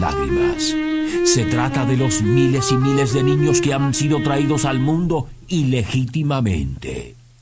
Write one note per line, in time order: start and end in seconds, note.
0.00 0.28 G4
0.28 0.53 F4
0.53 1.10 D#4
1.11 1.39 F4
1.39 1.67 D#4
1.68 1.96 C#4
1.98 2.24 D#4
2.24 2.52 F4
2.56 2.81 G4
2.81 3.10 G#4
3.11 3.38 F#4
3.38 3.66 F4
3.69 3.77 D#4
3.77 3.91 C#4
3.92 5.05 D#4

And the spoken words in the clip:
lágrimas. Se trata de los miles y miles de niños que han sido traídos al mundo ilegítimamente.